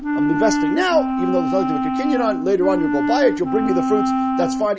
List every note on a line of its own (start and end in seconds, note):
0.00 0.85 D4
0.89 2.56 C4
2.56 3.40 D4
3.40 4.66 C4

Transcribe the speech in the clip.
I'm investing now, even though there's nothing to make a kinyan on. Later on, you'll go buy it. You'll bring me the fruits. That's fine.